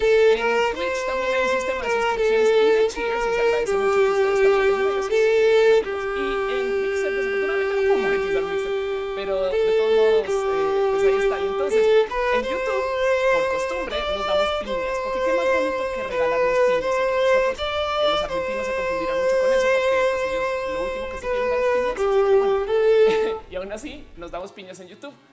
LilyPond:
\new Staff \with { instrumentName = "violin" } { \time 4/4 \tempo 4 = 82 a'8 ais'8 c''4. ais'8 a'4 | ais'4 g'2 a'4 | g'1~ | g'4 a'4 g'2 |
a'8 b'8 c''2 d''4 | c''2 b'4 c''4 | d''4 c''2.~ | c''4 b'4 g'4 a'4 | }